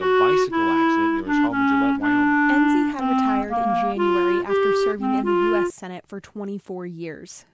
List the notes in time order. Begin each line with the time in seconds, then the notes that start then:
0.00 F#4
0.49 E4
1.25 D4
1.49 C#4
1.99 D4
2.95 C4
3.48 A#3
3.95 F4
4.46 G4
4.98 C4
5.23 F4